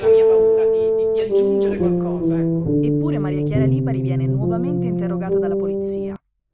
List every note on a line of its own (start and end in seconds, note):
0.01 1.28 A3
1.28 1.72 G3
1.78 2.19 F3
2.19 2.64 E3
2.65 3.53 D3
3.53 4.41 C3
4.41 5.27 F3
5.27 6.16 G3